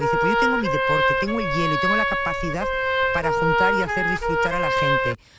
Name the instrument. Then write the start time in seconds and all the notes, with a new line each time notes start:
oboe
0.00 A#4
0.63 C5
1.26 C#5
2.60 C5
3.22 A#4
3.86 G#4
4.21 A#4
4.49 C5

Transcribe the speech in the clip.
Dice, pues yo tengo mi deporte, tengo el hielo y tengo la capacidad para juntar y hacer disfrutar a la gente.